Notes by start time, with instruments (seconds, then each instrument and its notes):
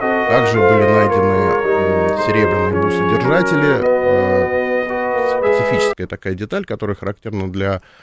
0.00 tuba C4, trombone F#4, horn A4, trumpet D#5
0.24 tuba A#3
0.30 horn A#4
0.54 tuba A3, trombone F4, horn C5, trumpet F5
0.81 trumpet D#5
1.08 tuba A#3, horn A#4, trumpet C#5
1.34 tuba G#3
1.63 tuba G3, trombone D#4
2.17 tuba G#3, horn G#4, trumpet C5
2.43 tuba F#3
2.70 tuba F3, trombone C#4, trumpet C#5
3.23 tuba F#3, horn F#4, trumpet A#4
3.78 trombone B3, tuba B3, trumpet D#5
4.89 trombone F#4, horn B4
5.14 tuba A#3
5.41 tuba G#3, trombone G#4, trumpet E5